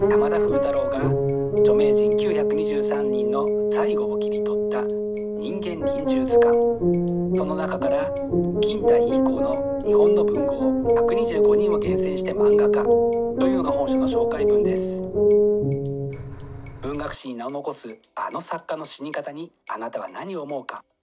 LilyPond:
\new Staff \with { instrumentName = "tuba" } { \time 4/4 \tempo 4 = 119 gis4 cis'4 cis4 gis4~ | gis1~ | gis2.~ gis8 cis'8 | c'8 ais4 f4 fis4 cis'8~ |
cis'8 f8 gis8 ais8 c'8 cis'4 gis8~ | gis8 cis'8 c'8 ais4 gis4 fis8~ | fis8 gis4 ais4 c'8 cis'8 c'8 | ais8 gis8 fis4 gis4 cis4 | }